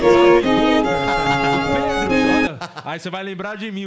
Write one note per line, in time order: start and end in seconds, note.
0.00 0.42 A#3
0.00 0.43 F4
0.00 0.41 A#4
0.00 0.42 C#5
0.42 0.83 C4
0.42 0.83 D#4
0.42 2.47 G#4
0.42 0.84 D#5
0.83 1.24 C#4
0.83 2.07 C#4
0.83 1.87 F5
1.24 1.66 C#3
1.66 2.07 C#4
1.88 2.09 F#5
2.08 2.47 C4
2.08 2.47 D#4
2.08 2.47 G#5